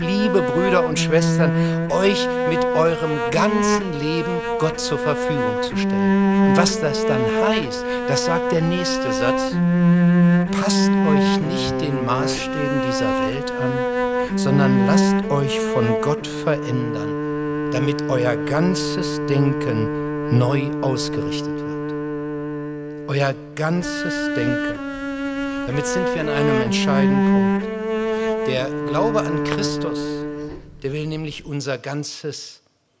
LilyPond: \new Staff \with { instrumentName = "cello" } { \time 4/4 \tempo 4 = 63 b4 e4 b4 ais8 gis8 | ais4 b4 g4 a4 | b4 c'4 f4 g4 | c4 c'4 b4 g4 |
a4 d2.~ | d1~ | d4 d'4 cis'4 b8 a8 | g4 a4 d2 | }